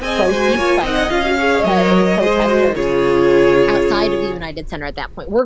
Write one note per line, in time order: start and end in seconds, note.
0.00 0.27 C4
0.00 0.27 G#4
0.00 0.30 D#5
0.00 0.83 G#5
0.27 0.54 G#3
0.27 0.57 F#4
0.27 0.56 C5
0.56 0.81 A#3
0.56 0.84 F4
0.56 0.79 C#5
0.79 1.08 C4
0.79 1.34 D#5
0.79 1.10 F#5
0.86 1.09 D#4
1.09 1.64 C#4
1.09 1.23 F4
1.09 1.63 F5
1.24 1.37 F#4
1.38 1.65 G#4
1.38 2.20 C#5
1.63 2.18 F#3
1.63 2.19 A#4
1.63 2.72 D#5
2.20 2.73 G#3
2.20 2.46 G#4
2.20 2.75 C5
2.46 2.74 F#4
2.73 4.37 C#3
2.73 4.38 F4
2.73 4.39 G#4
2.73 4.38 C#5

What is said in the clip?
pro ceasefire uh, protesters outside of the United Center at that point. We're